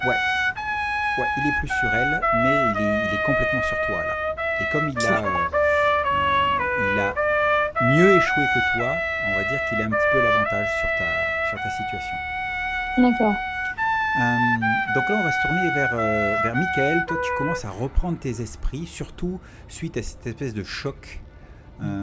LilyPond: \new Staff \with { instrumentName = "trumpet" } { \time 4/4 \tempo 4 = 109 fis''4 gis''2 fis''4 | e''4 dis''2. | e''4 d''8 cis''8 d''4 cis''4 | b'4 d''4 e''4 fis''4 |
e''2 d''4 e''4~ | e''4 fis''2.~ | fis''4 a''4. g''8 fis''4~ | fis''4 e''4 fis''4 b'4 | }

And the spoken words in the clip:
ouais. ouais, il est plus sur elle, mais il est, il est complètement sur toi là. Et comme il a, euh, euh, il a mieux échoué que toi, on va dire qu'il a un petit peu l'avantage sur ta, sur ta situation. D'accord. Euh, donc là, on va se tourner vers, vers Michael. Toi, tu commences à reprendre tes esprits, surtout suite à cette espèce de choc